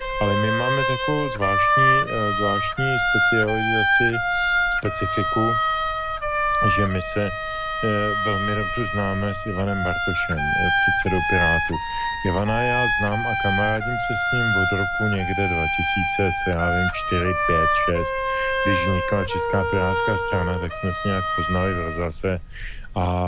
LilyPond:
\new Staff \with { instrumentName = "oboe" } { \time 4/4 \tempo 4 = 87 c''2 d''4 dis''4 | f''4 g''4 f''4 dis''4~ | dis''4 d''4 dis''2~ | dis''2 f''4 g''4 |
gis''4 ais''4 gis''4 g''4 | f''2 g''2 | f''8 dis''8 d''4 c''2 | ais'2 dis''2 | }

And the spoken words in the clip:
Ale my máme takovou zvláštní, zvláštní specializaci specifiku že my se velmi dobře známe s Ivanem Bartošem, eh, předsedou Pirátů. Ivana já znám a kamarádím se s ním od roku někde 2000, co já vím, 4, 5, 6. Když vznikla Česká pirátská strana, tak jsme se nějak poznali v rozhlase a,